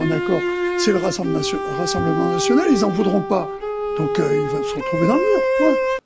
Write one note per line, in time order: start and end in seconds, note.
0.00 1.18 F4
1.23 3.60 G4
3.60 4.79 G#4
4.79 5.99 C5